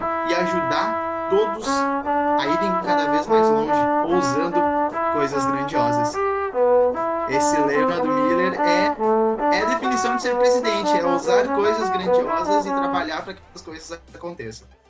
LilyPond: \new Staff \with { instrumentName = "trombone" } { \time 4/4 \tempo 4 = 147 e'1 | cis'4 d'4 e'4 d'4 | a4 d'4 cis'4 d'4 | e'4 cis'4 d'4 g'4 |
b4 e'4 d'4 c'8 b16 c'16~ | c'4 d'4 a4 d'8 e'8 | fis'4 b4 e'8 d'8 cis'8 b8 | cis'8 e'8 fis'8 b8 e'8 d'8 cis'4 | }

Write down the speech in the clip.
e ajudar todos a irem cada vez mais longe, ousando coisas grandiosas. Esse lema do Miller é é a definição de ser presidente, é usar coisas grandiosas e trabalhar para que as coisas aconteçam.